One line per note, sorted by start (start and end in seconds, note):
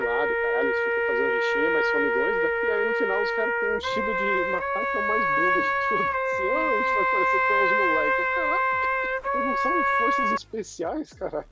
0.00 3.83 A#4
3.83 4.59 C5
4.59 6.12 C#5
6.12 9.20 C5
9.23 10.37 C#5